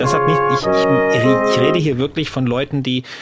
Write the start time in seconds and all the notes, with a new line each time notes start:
0.00 C#3 F4 G#4 C#5
0.62 F#3 C#4 A#4 D#5
1.21 G#3 C4 G#4
1.51 F#4